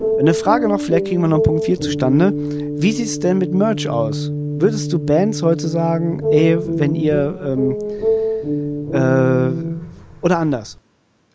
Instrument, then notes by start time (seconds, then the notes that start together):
tuba
0.00 A3
0.44 D4
0.88 G3
1.32 A3
1.79 D3
6.22 A3
6.64 E3
7.10 F#3
7.55 G#3
8.00 A3
8.42 D3
8.89 E3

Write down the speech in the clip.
Eine Frage noch, vielleicht kriegen wir noch Punkt 4 zustande. Wie sieht es denn mit Merch aus? Würdest du Bands heute sagen, ey, wenn ihr ähm, äh, oder anders?